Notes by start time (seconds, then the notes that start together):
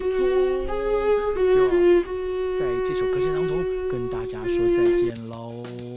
0.00 F#4
0.68 G#4
1.35 F#4
1.69 F4
2.05 F#4
4.43 F4